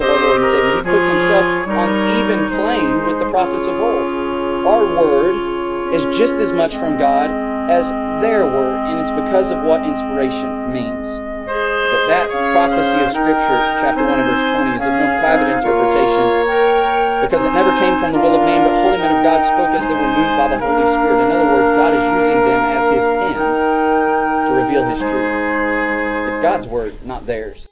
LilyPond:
<<
  \new Staff \with { instrumentName = "flute" } { \time 4/4 \tempo 4 = 72 dis''4 cis''2 c''4 | cis''1 | dis''1~ | dis''2~ dis''8. f''4 g''16~ |
g''8. gis''4 f''2 g''16~ | g''8. gis''4 f''4 g''4 gis''16~ | gis''8. f''2.~ f''16 | g''2 c''2 | }
  \new Staff \with { instrumentName = "oboe" } { \time 4/4 c''8 ais'8 gis'4 ais'4 gis'4~ | gis'1~ | gis'1~ | gis'4.~ gis'16 c''4 cis''8 c''8 ais'16~ |
ais'8. c''4 gis'4 cis''4~ cis''16~ | cis''8. c''4 ais'2 c''16~ | c''8. ais'2.~ ais'16~ | ais'2 gis'2 | }
  \new Staff \with { instrumentName = "clarinet" } { \time 4/4 g'4 f'4 dis'2 | f'1 | c'1~ | c'4.~ c'16 gis'2 dis'16~ |
dis'4.~ dis'16 cis'8 dis'8 f'4 ais'16~ | ais'8. dis'4 f'4 dis'4~ dis'16~ | dis'8. d'2.~ d'16 | dis'1 | }
  \new Staff \with { instrumentName = "bassoon" } { \time 4/4 c'4 f4 g4 gis4 | cis2. cis'4 | gis1~ | gis2~ gis8. cis'4 dis'16~ |
dis'8. c'4 cis'8 c'8 ais4~ ais16~ | ais8. c'4 d'4 dis'4 gis16~ | gis8. ais2.~ ais16 | dis2 gis2 | }
>>